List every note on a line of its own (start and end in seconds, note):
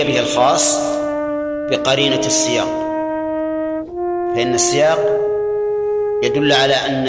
0.01 1.92 D4
1.92 3.86 D#4
3.87 4.84 F4
4.84 6.77 G#4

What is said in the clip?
به الخاص بقرينة السياق. فإن السياق يدل على أن